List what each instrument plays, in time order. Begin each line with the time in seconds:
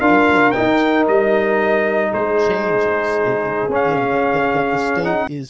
0.00 tuba D4, trombone F4, horn A#4, trumpet F5
0.51 trombone D#4, trumpet G5
0.57 tuba D#4
1.07 tuba G3, trumpet D#5
2.11 tuba G#3, horn G#4, trumpet C5
3.68 tuba C#4, trombone C#4, trumpet F5
5.03 trombone D#4, trumpet F#5